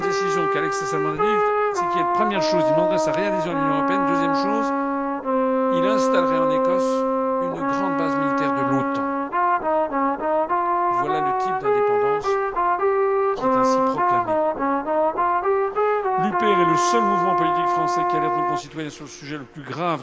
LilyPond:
\new Staff \with { instrumentName = "trombone" } { \time 4/4 \tempo 4 = 103 g'2 gis'4 f'4 | dis'2 cis'2~ | cis'4 c'2.~ | c'4 cis'2. |
f'8 dis'8 cis'8 dis'8 f'4 fis'4 | gis'4 g'8 f'8 g'4 c'4 | f'8 dis'8 cis'8 dis'8 f'8 g'8 gis'8 fis'8 | f'1 | }